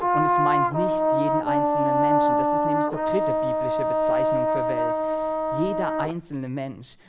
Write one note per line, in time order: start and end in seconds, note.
0.00 0.72 F4
0.72 1.44 D#4
1.44 2.92 D4
2.93 6.08 D#4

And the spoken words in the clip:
Und es meint nicht jeden einzelnen Menschen. Das ist nämlich die dritte biblische Bezeichnung für Welt. Jeder einzelne Mensch.